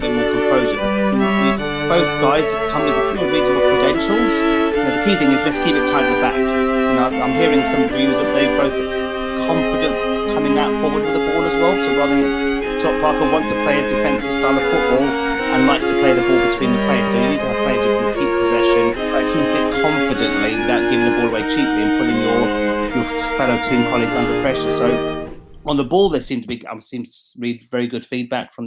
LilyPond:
<<
  \new Staff \with { instrumentName = "violin" } { \time 4/4 \tempo 4 = 76 d''4. e''8 fis''4 e''4 | d''4 e''4 f''4 g''4 | e''4 f''4 d''4 dis''4~ | dis''2 f''4. fis''8 |
gis''2 f''4 fis''4 | f''4 dis''2 cis''4 | dis''4 f''8 fis''8 gis''4 fis''4~ | fis''4 f''2 dis''4 | }
  \new Staff \with { instrumentName = "violin" } { \time 4/4 a'4 b'8 cis''8 d''4 cis''4 | b'4 a'2 g'4~ | g'4 a'4 g'2 | gis'1~ |
gis'4 c''4 gis'4 ais'4 | gis'8 cis''4. c''4 ais'4 | gis'2 ais'2 | c''4 ais'4. gis'8 g'4 | }
  \new Staff \with { instrumentName = "viola" } { \time 4/4 fis'4 g'4 a'4. g'8 | fis'4 e'4 d'2 | c'2 d'4 c'4~ | c'2 cis'2 |
dis'2 cis'4. dis'8 | f'4 ais'4 gis'4 f'4 | dis'4 cis'8 dis'8 f'4 dis'4~ | dis'2 d'4 ais4 | }
  \new Staff \with { instrumentName = "cello" } { \time 4/4 d'4 g4 d4 a4 | b4 cis'4 d'4 b4 | c'4 a4 b4 c'4~ | c'4 gis4 cis'2 |
c'4 gis4 cis'8 b8 ais8 c'8 | cis'8 ais8 g4 gis4 ais4 | c'4 cis'4 d'4 dis'4 | gis4 ais4 ais,4 dis4 | }
>>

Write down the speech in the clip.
bit more composure. The, in the, both guys come with you know reasonable credentials. You know, the key thing is let's keep it tight at the back. You know, I'm hearing some views that they both confident coming out forward with the ball as well. So rather than Scott Parker wants to play a defensive style of football and likes to play the ball between the players. So you need to have players who can keep possession, Right. keep it confidently without giving the ball away cheaply and putting your your fellow team colleagues under pressure. So on the ball, there seemed to be I seem to read very good feedback from